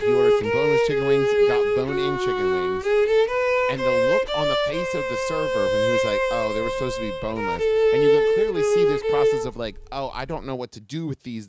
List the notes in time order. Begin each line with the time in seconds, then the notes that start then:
0.00 G#4
0.44 A#4
0.89 G#4
1.88 F#4
2.83 G#4
3.06 A4
3.27 B4
3.77 C5
4.27 D5
4.71 C5
7.35 A#4
7.58 A4
8.53 G#4
9.02 A4